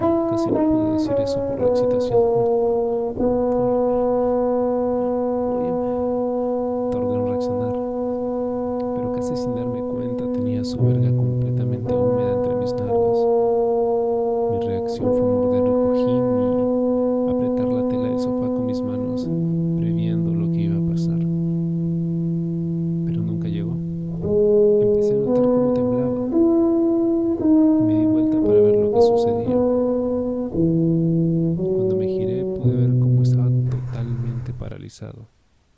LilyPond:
\new Staff \with { instrumentName = "tuba" } { \time 4/4 \tempo 4 = 57 e'8 dis'8 cis'8 b8 ais4 b4~ | b1~ | b2~ b16 b,4 b8.~ | b16 ais2 b4.~ b16~ |
b2~ b16 e4.~ e16~ | e2. gis4 | b4 e'4 dis'4 gis8 ais8 | b4 e4 fis4 b,4 | }